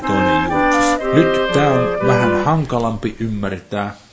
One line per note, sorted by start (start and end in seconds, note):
0.00 0.50 C4
0.00 0.49 D#4
0.00 0.49 C5
0.00 0.48 G#5
0.48 0.99 B3
0.48 1.00 D4
0.48 0.98 D5
0.48 0.73 G5
0.73 0.97 F5
0.97 1.48 C4
0.97 1.49 G4
0.97 1.97 C5
0.97 1.46 D#5
1.46 1.97 F3
1.46 1.98 G#4
1.46 2.44 D5
1.99 2.49 G3
1.99 2.20 G4
1.99 2.48 B4
2.20 2.44 F4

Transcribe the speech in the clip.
toinen juuksissa. Nyt tämä on vähän hankalampi ymmärtää,